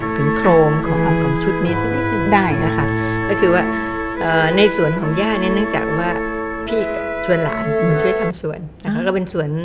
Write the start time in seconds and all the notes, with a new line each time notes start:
0.00 A3 E4 A4 C#5
0.84 E3 G#4 B4
1.66 G#2 B4
2.49 A2 A4 C#5
3.37 A3
4.16 G#3 B4
5.00 A3 A4 C#5
6.65 G#3 B4 E5
7.48 A3 A4 C#5
7.93 B3